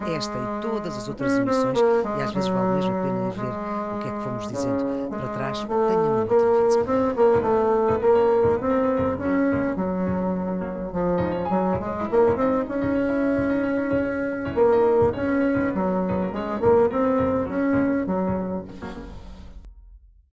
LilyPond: \new Staff \with { instrumentName = "bassoon" } { \time 4/4 \tempo 4 = 103 gis2 cis'8 c'8 ais8 gis8 | fis4.~ fis16 gis2 cis16~ | cis8. gis4 a4 ais4 c'16~ | c'16 ais8 a4 ais4 c'4 cis'16~ |
cis'8. fis2 f4 fis16~ | fis16 gis8 ais8 c'8 cis'2~ cis'16~ | cis'4 ais4 cis'4 fis4 | gis8 ais8 c'4 cis'4 fis4 | }